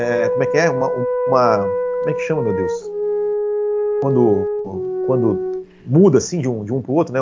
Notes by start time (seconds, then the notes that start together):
0.00 B4
2.34 A#4
2.81 G#4
4.71 F#4